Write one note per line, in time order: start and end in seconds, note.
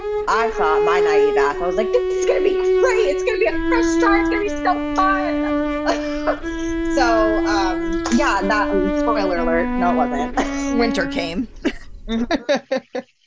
0.00 0.25 G#4
0.29 0.52 A4
0.52 1.50 G#4
1.52 3.49 F#4
3.49 4.44 E4
4.44 6.41 D4
6.42 8.38 E4
8.39 9.35 D4
9.35 10.33 B3
10.35 11.33 C#4